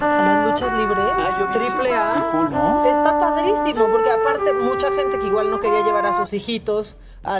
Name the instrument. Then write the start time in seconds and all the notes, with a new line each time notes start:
trombone
0.00 D4
0.61 F#4
1.89 E4
2.52 D4
3.75 A4
4.38 G4
5.64 F4